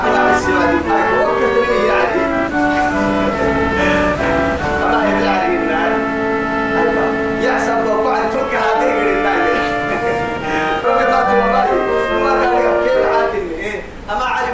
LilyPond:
<<
  \new Staff \with { instrumentName = "flute" } { \time 4/4 \tempo 4 = 144 fis'4 b'4 cis''2 | d''4 e''4 fis''4 e''4~ | e''4 d''4 e''4 fis''4 | e''1~ |
e''1~ | e''8 f''2.~ f''8~ | f''4 g''4 f''4 g''8 f''8 | dis''2 d''4 dis''4 | }
  \new Staff \with { instrumentName = "oboe" } { \time 4/4 d'4 fis'8 gis'8 a'4 cis''4~ | cis''8 b'8 a'8 g'8 fis'4 b'4 | a'2 g'4 fis'4 | b'4 a'2.~ |
a'1 | cis''4 d''2.~ | d''4 dis''4 d''2 | c''2 ais'2 | }
  \new Staff \with { instrumentName = "clarinet" } { \time 4/4 b4 d'4 e'8 fis'8 g'4 | fis'4 e'4 d'2 | cis'4 d'4 cis'4 d'4~ | d'4 cis'2.~ |
cis'1 | a'1 | ais'2. b'4 | g'4 f'2 g'4 | }
  \new Staff \with { instrumentName = "bassoon" } { \time 4/4 b,4 b4 a4 ais4 | b4 cis'4 d'4 g4 | a4 fis4 e4 d4 | g4 a2.~ |
a1~ | a4 d'2. | ais4 dis'4 ais8 gis8 g4 | c'8 ais8 a4 ais4 dis4 | }
>>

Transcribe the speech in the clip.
حما حسي وادي هاي هو كترني يعني أما هي بلعري الناي. هاي فا يحسب وقع ترك هذه الناي. ربي ما تو ماي. ما قال كيف حاكمني؟ إيه؟ أما علي